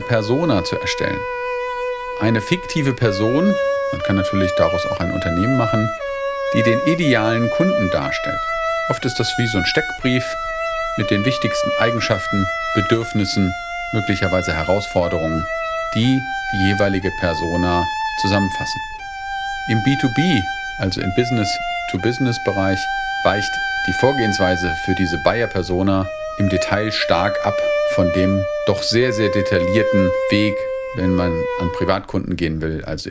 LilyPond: \new Staff \with { instrumentName = "violin" } { \time 4/4 \tempo 4 = 60 b'2. cis''4 | d''4 e''4 cis''4 d''4 | e''4 fis''4 e''4 d''4 | e''4 f''2 e''4 |
g''4 a''2 g''4~ | g''4 f''4 g''2~ | g''2 dis''4 d''4~ | d''4 c''2 b'4 | }